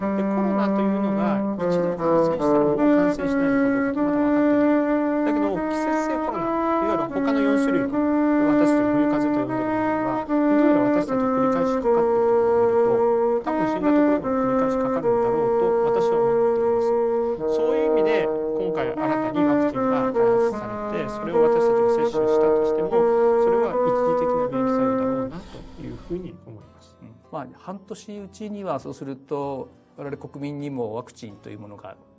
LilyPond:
\new Staff \with { instrumentName = "bassoon" } { \time 4/4 \tempo 4 = 76 g2 f8 e8 d8 d'8 | cis'4 d'2 dis'4 | e'4 cis'4 d'2 | dis'4 d'4 c'4 ais4~ |
ais4 dis'8 d'8 c'4 ais4~ | ais2 dis2 | dis'8 d'8 c'8 ais8 gis4 ais4 | dis4 ais4 b4 c'4 | }